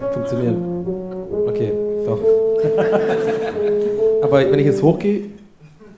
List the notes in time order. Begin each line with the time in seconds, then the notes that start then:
0.00 C#4
0.43 F3
0.84 F#3
1.31 G#3
2.20 A3
3.53 G#3
3.96 A3
4.44 G3
4.85 F#3